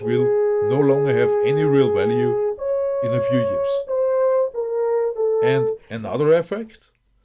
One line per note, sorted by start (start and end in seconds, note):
0.00 2.55 G#4
2.58 3.85 C#5
3.87 4.51 C5
4.53 5.15 A#4
5.15 5.79 A4